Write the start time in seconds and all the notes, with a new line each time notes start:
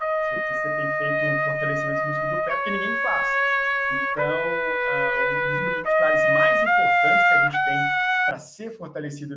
0.00 D#5
2.49 C#5
4.17 B4
5.84 D#5
6.66 F5
7.52 F#5